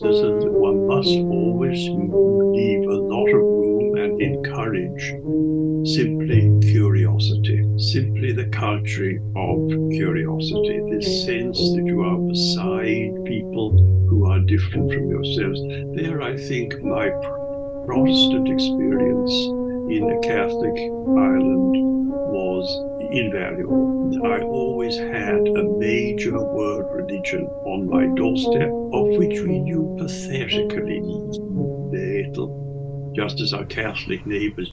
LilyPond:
\new Staff \with { instrumentName = "tuba" } { \time 4/4 \tempo 4 = 57 gis8 g8 f4 g4 gis4 | cis4 dis4 gis,2~ | gis,4 dis4 gis8 fis8 f4 | fis4 fis,4 cis2 |
cis'4 c'4 b4 ais4 | c'4 cis'4. c'8 ais4 | gis4 cis'4. c'8 ais8 gis8 | fis4 gis4 cis2 | }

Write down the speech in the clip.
there's a, one must always leave a lot of room and encourage simply curiosity, simply the culture of curiosity, this sense that you are beside people who are different from yourselves. There, I think my Protestant experience in a Catholic Ireland was invaluable. I always had a major world religion on my doorstep, of which we knew pathetically little, just as our Catholic neighbors